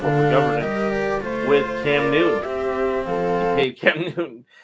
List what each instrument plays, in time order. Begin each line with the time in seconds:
0.00 double bass D3, cello D4, viola A4, flute F5
0.59 double bass G3, cello G4, viola A#4, flute D#5
0.90 flute D5
1.20 double bass A3, cello F4, flute C5, viola C5
1.83 double bass A#3, viola A#4, flute D5
2.15 viola A4
2.42 double bass C4, cello C4, viola G4, flute E5
3.05 double bass F3, viola A4, flute F5